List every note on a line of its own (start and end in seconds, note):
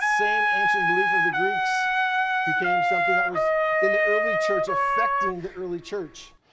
0.00 1.32 G#5
1.32 2.63 F#5
2.63 3.30 F5
3.34 4.67 D#5
4.67 5.34 C#5